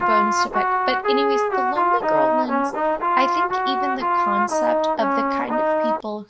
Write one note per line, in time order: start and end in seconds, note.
0.00 0.49 F4
0.54 1.04 F#4
1.04 1.51 G#4
1.51 1.76 F#4
1.76 2.01 F4
2.02 2.48 D#4
2.48 2.73 C#4
2.75 3.00 D#4
3.00 3.50 F4
3.50 4.00 F#4
4.00 4.49 F4
4.49 4.98 D#4
4.98 5.48 C#4
5.50 6.00 D#4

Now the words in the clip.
bones to pick. But, anyways, the Lonely Girl lens, I think even the concept of the kind of people